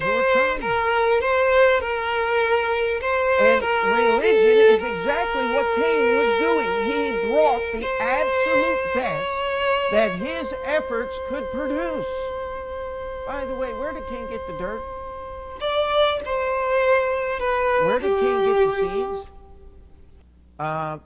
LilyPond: \new Staff \with { instrumentName = "violin" } { \time 4/4 \tempo 4 = 100 c''4 ais'4 c''4 ais'4~ | ais'4 c''4 ais'4 a'4 | ais'1~ | ais'4 c''2 cis''4~ |
cis''4 c''2.~ | c''1~ | c''2 d''4 c''4~ | c''4 b'4 g'2 | }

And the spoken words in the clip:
who are trying. And religion is exactly what Cain was doing. He brought the absolute best that his efforts could produce. By the way, where did Cain get the dirt? Where did Cain get the seeds? Uh,